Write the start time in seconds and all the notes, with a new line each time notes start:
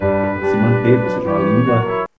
0.00 G2 G3 D4 B4
0.39 G3 D4 G4
0.83 B4
1.02 F#3
1.24 E3 G4 C#5
1.66 F#3 F#4 A#4
1.88 E4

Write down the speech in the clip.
se manteve, ou seja, uma língua